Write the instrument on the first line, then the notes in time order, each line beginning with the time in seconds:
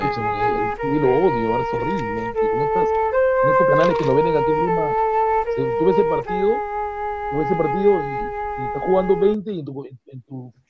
flute
0.00 G#4
0.78 A#4
2.34 A4
3.12 C5
3.90 A#4
4.66 A4
5.45 A#4
6.26 G#4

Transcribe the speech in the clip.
Pucha, porque el TV lo odio, ahora es horrible. Y con, estas, con estos canales que lo venden aquí en Lima, tú ves el partido, lo ves el partido y, y estás jugando 20 y en tu, en tu